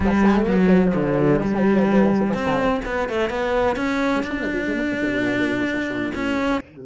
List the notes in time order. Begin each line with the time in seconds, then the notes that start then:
0.00 G3
0.46 F#3
0.94 D3
1.40 G3
2.33 C4
2.85 B3
3.08 A3
3.29 B3
3.76 C#4
4.23 D4
6.14 C#4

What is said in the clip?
pasado que no él no sabía que era su pasado. Me llama la atención, no sé si alguna vez lo vimos a John ahí. en-